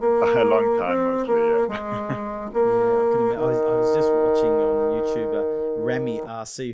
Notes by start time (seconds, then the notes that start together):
0.00 A#3
0.85 C4
1.27 A#3
1.67 G#3
2.53 A#3
3.36 D#3